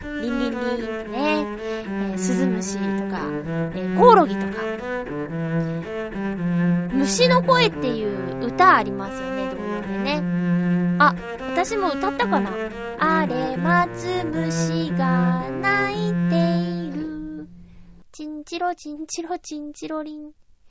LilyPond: \new Staff \with { instrumentName = "cello" } { \time 4/4 \tempo 4 = 113 d'8 cis'8 b8 a8 gis4 a8 g8 | fis4 g4 d8 e8 fis4 | g8 a8 b8 d8 e4 a8 g8 | f4 g8 f8 e8 d8 c4~ |
c4 c'4 gis8 g8 f4~ | f4 ais8 c'8 cis'4 g8 a8 | ais8 fis8 dis8 f8 ais,4 e4 | f4 c4 f2 | }